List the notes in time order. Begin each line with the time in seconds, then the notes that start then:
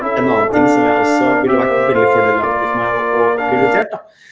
0.00 C#4 E4 A4 E5
0.52 D4 F5
1.23 A#4
1.46 C4 G4 C5 E5
1.68 A#3
1.92 A3 F4 F5
2.42 A#3 A#4 D5
3.37 D4 F5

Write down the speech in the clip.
en annen ting som jeg også ville vært veldig fordelaktig for meg å, å, da.